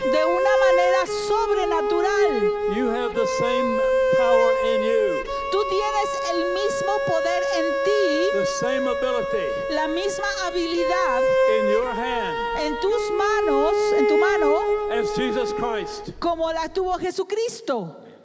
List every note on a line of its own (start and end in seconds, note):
0.00 1.05 C5
1.06 3.14 G#4
3.14 5.24 C5
5.25 10.76 C#5
10.76 11.81 C5
11.84 12.89 A#4
12.89 16.05 G#4